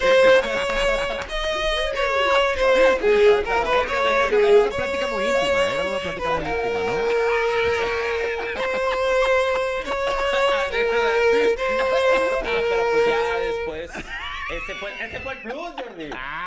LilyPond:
\new Staff \with { instrumentName = "violin" } { \time 4/4 \tempo 4 = 140 c''4 cis''2 dis''4~ | dis''8 cis''4. c''4 gis'4 | ais'8 b'8 cis''4 gis'4 cis''4~ | cis''2~ cis''8 b'8 ais'4~ |
ais'1 | c''2. cis''4~ | cis''4 ais'2 c''4~ | c''4 ais'2. | }